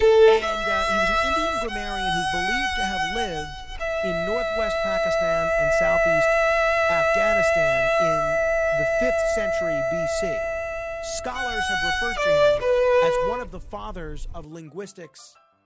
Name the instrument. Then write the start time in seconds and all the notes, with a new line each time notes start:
violin
0.00 A4
0.41 E5
1.67 F#5
3.79 E5
11.33 F#5
12.16 D5
12.61 B4